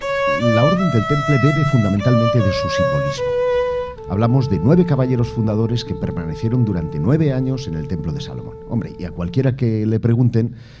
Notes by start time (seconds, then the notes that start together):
0.01 C#5
0.40 D5
0.78 E5
2.00 D5
2.38 C#5
3.17 B4
3.95 A4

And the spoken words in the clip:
la Orden del Temple bebe fundamentalmente de su simbolismo. Hablamos de nueve caballeros fundadores que permanecieron durante nueve años en el Templo de Salomón. Hombre, y a cualquiera que le pregunten